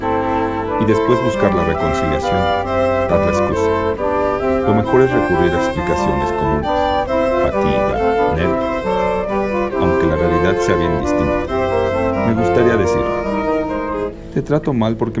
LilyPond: <<
  \new Staff \with { instrumentName = "flute" } { \time 4/4 \tempo 4 = 136 a'4. b'8 c''4 d''4 | e''4 f''4 e''4 d''4 | c''4 d''4 e''8 f''8 g''4~ | g''4 a''2 g''4 |
e''4 d''4 f''4 e''4 | d''2 c''2~ | c''4 d''4 e''2 | f''8 dis''8 d''4 dis''4 c''4 | }
  \new Staff \with { instrumentName = "violin" } { \time 4/4 e'2 a'8 c''4 b'8 | c''4 d''4 c''4 b'4 | a'4 g'2 c''4~ | c''2. d''4 |
c''4 b'4 a'4 g'8 c''8~ | c''4 b'4 g'4 a'4~ | a'4 b'4 c''4. ais'8 | a'4 ais'2~ ais'8 gis'8 | }
  \new Staff \with { instrumentName = "saxophone" } { \time 4/4 c'4. d'8 e'4 g'4~ | g'2.~ g'8 f'8 | e'4 d'4 c'8 d'8 e'8 f'8 | g'8 e'8 f'4. e'8 d'4 |
e'8 f'8 g'4 c'8 d'8 e'4 | a'4 g'8 f'8 e'4 f'4~ | f'2 g'4 c'4 | f'2 dis'2 | }
  \new Staff \with { instrumentName = "bassoon" } { \time 4/4 a2. g4 | c'4 b4 c'4 g4 | a4 b4 c'4. d'8 | e'8 c'8 f8 g8 a4 b4 |
c'4 g4 a8 b8 c'4 | fis4 g4 c4 f4 | f'8 e'8 d'4 c'8 ais8 a8 g8 | f4 ais8 gis8 g8 dis8 gis4 | }
>>